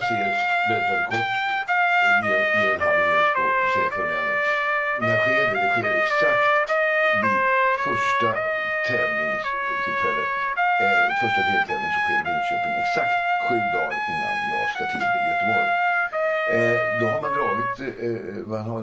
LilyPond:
\new Staff \with { instrumentName = "trumpet" } { \time 4/4 \tempo 4 = 108 f''2 g''4 f''4 | dis''4 d''4 c''4 d''4~ | d''4 dis''4 f''8 dis''8 d''4 | dis''4 c''4 cis''4 dis''4~ |
dis''4 cis''2 f''4 | g''4 gis''4 f''2~ | f''4 gis''4. fis''8 f''4~ | f''4 dis''2 cis''4 | }